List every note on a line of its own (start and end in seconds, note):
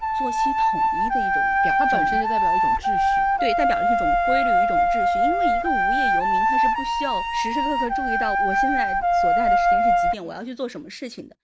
0.00 1.09 A5
1.09 2.22 G5
2.22 2.78 A5
2.82 3.38 G5
3.38 5.63 F5
5.63 6.20 G5
6.20 6.75 A5
6.75 7.88 A#5
7.88 9.01 G5
9.01 10.14 F5